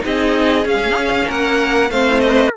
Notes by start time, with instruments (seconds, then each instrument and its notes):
0.00 cello C4, viola D#4, violin G#4 D#5
0.63 viola C#4, cello C#4, violin F5
1.26 cello A#3, violin A#4 F#5
1.90 cello A3, viola C4, violin C5 F5
2.20 violin D#5